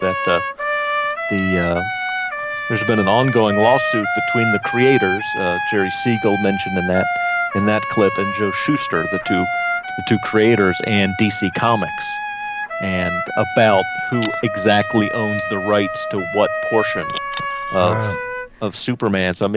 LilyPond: \new Staff \with { instrumentName = "trumpet" } { \time 4/4 \tempo 4 = 104 cis''4 d''4 e''4 fis''4 | d''2 dis''4 f''4 | g''4 gis''4 g''2 | f''4 cis''2~ cis''8 dis''8 |
f''4 fis''2. | gis''2 e''4 fis''4~ | fis''8 e''8 dis''2. | e''8 dis''4 cis''4. b'4 | }